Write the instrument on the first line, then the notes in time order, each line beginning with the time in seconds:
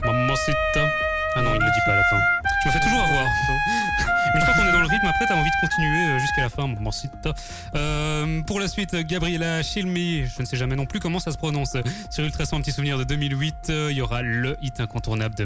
trumpet
0.01 D#5
1.58 F5
2.43 G5
3.24 G#5
4.05 F5
4.88 G5
5.69 G#5
6.49 F5